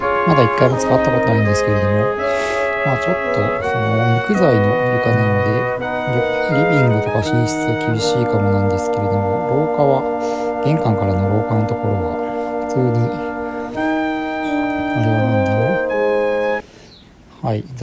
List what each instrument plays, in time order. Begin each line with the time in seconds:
0.00 tuba C#4, trombone F4, horn G#4, trumpet C#5
0.71 tuba C4, trombone D#4, trumpet D#5
1.09 horn A#4
1.44 tuba G#3, trombone G#4, horn C5
2.17 tuba C#4, horn C#5, trumpet E5
3.24 tuba B3
3.60 tuba A#3, trombone F#4, trumpet F#5
4.33 tuba B3, horn B4, trumpet D#5
5.08 tuba B2
5.76 tuba B3, trombone D#4, trumpet F#5
6.14 tuba A#3
6.49 tuba G#3, trumpet F5
6.89 trumpet F#5
7.05 trumpet G#5
7.20 tuba D#3, horn A#4, trumpet F#5
7.95 tuba A#3, trombone D4, trumpet F5
13.72 trombone D#4, tuba D#4, trumpet G5
14.45 tuba D4
15.17 tuba C4, horn C5
15.56 tuba A#3
15.88 tuba G#3, trumpet G#5